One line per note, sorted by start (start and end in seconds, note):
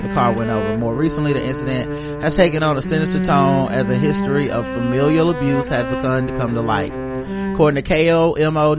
0.00 0.37 G3
0.37 0.78 A3
0.78 2.81 D3
2.83 3.64 F#3
3.65 4.46 G3
4.47 5.26 C4
5.26 5.67 B3
5.67 6.07 C4
6.07 6.47 C3
6.50 6.88 D3
6.88 7.25 C3
7.25 7.65 G3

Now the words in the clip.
the car went over. More recently, the incident has taken on a sinister tone as a history of familial abuse has begun to come to light. According to KOMO